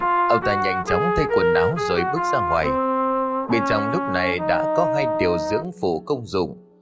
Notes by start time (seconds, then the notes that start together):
0.00 F4
0.42 F#4
0.87 G#4
1.29 A#4
1.76 G#4
1.95 F#4
2.16 F4
2.61 C4
3.50 C#4
4.37 D#4